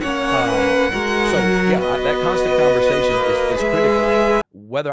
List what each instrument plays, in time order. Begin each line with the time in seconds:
0.00 cello A#3, viola C#4, violin C#5 F#5
0.47 violin B4
0.91 cello G#3, viola F#4, violin A#4
1.35 cello F#3
1.77 cello B3, violin B4 D#5
3.11 cello A#3
3.54 cello G#3, viola G#4, violin E5